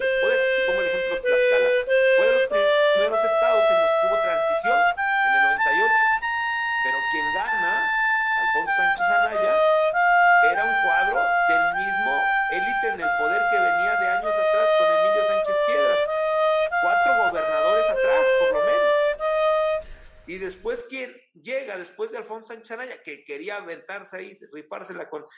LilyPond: \new Staff \with { instrumentName = "clarinet" } { \time 4/4 \tempo 4 = 97 c''2 b'4 c''4 | d''4 e''2~ e''8 f''8 | g''4 a''4 ais''2 | a''2 g''8 f''8 dis''4 |
f''4 g''4 f''4 g''4~ | g''4 f''2 dis''4~ | dis''4 d''4 dis''4 f''4 | dis''4 c''4 d''4 dis''4 | }